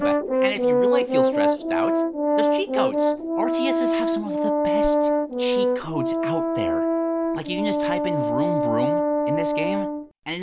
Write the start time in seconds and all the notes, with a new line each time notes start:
0.00 D4
0.28 C4
0.55 B3
1.07 C4
1.31 D4
1.60 E4
2.12 D4
2.67 C4
2.91 D4
3.18 E4
4.24 D4
5.29 B3
5.83 E4
7.44 D4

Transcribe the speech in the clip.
bad. And if you really feel stressed out, there's cheat codes. RTSs have some of the best cheat codes out there. Like, you can just type in vroom vroom in this game, and